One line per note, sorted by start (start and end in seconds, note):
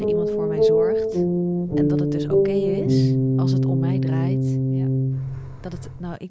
0.00 0.56 G#3
0.56 1.13 A3
1.13 1.70 F3
1.71 2.28 D3
2.29 2.85 G3
2.85 5.14 C3